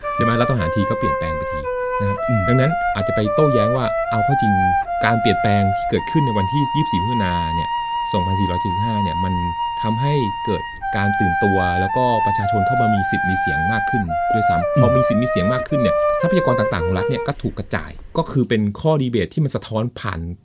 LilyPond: \new Staff \with { instrumentName = "flute" } { \time 4/4 \tempo 4 = 111 d''4 c''2 b'4 | e''4 f''8 e''8 d''4 e''8 f''8 | g''4 f''2 ais''4~ | ais''1~ |
ais''1 | g''2 a''4 f''4 | g''2 f''4 d''4 | dis''4 d''4 c''4 ais'4 | }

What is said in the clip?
ใช่ไหมรัฐประหารทีก็เปลี่ยนแปลงไปทีนะครับดังนั้นอาจจะไปโต้แย้งว่าเอาเข้าจริง การเปลี่ยนแปลงที่เกิดขึ้นในวันที่ 24มิถุนาเนี่ย 2475 เนี่ยมัน ทำให้เกิดการตื่นตัว แล้วก็ประชาชนเข้ามามีสิทธิ์มีเสียงมากขึ้นด้วยซ้ำพอมีสิทธิ์มีเสียงมากขึ้นเนี่ยทรัพยากรต่างๆของรัฐเนี่ยก็ถูกกระจาย ก็คือเป็นข้อดีเบตที่มันสะท้อนผ่าน